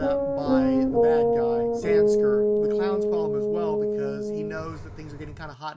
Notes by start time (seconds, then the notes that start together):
0.00 C#4
0.46 C4
0.92 A#3
1.83 G#3